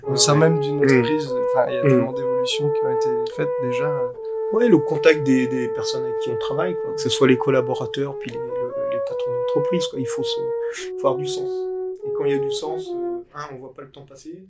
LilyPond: \new Staff \with { instrumentName = "horn" } { \time 4/4 \tempo 4 = 145 gis'2 ais'4 b'4 | cis''4 b'4 a'2 | b'2 a'2~ | a'1~ |
a'2.~ a'8 gis'8 | ais'8 b'8 cis''4 b'2 | ais'2 fis'2~ | fis'4 gis'4. fis'8 f'4 | }